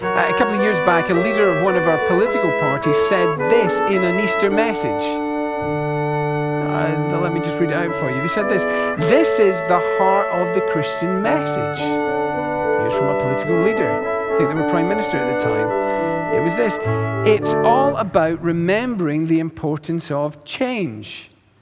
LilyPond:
<<
  \new Staff \with { instrumentName = "trumpet" } { \time 4/4 \tempo 4 = 107 cis''4 d''4 e''4 d''4 | e''4 cis''4 b'8 a'8 e''4 | fis''1~ | fis''2 e''4 d''4 |
e''1 | fis''2. e''4~ | e''2 fis''2 | e''2. d''4 | }
  \new Staff \with { instrumentName = "horn" } { \time 4/4 ais'4 b'4 cis''4 b'4~ | b'4 a'4 gis'4 a'4~ | a'1~ | a'2. gis'4 |
cis''1 | d''4 a'4 b'2 | a'2. b'4~ | b'4 a'4. g'8 fis'4 | }
  \new Staff \with { instrumentName = "trombone" } { \time 4/4 fis'2 g'4 fis'4 | e'2 d'4 e'4 | d'1~ | d'2 e'2 |
a'1~ | a'4 d'2. | cis'8 d'8 e'8 cis'8 d'2~ | d'2 cis'4 a4 | }
  \new Staff \with { instrumentName = "tuba" } { \time 4/4 fis4 b4 ais4 b8 a8 | gis4 a4 b4 cis'4 | d'2 d2~ | d4 d'4 cis'4 b4 |
a1 | d4 d'8 cis'8 b8 a8 g4 | a8 b8 cis'8 a8 d'8 cis'8 b8 a8 | g8 e8 a4 a,4 d4 | }
>>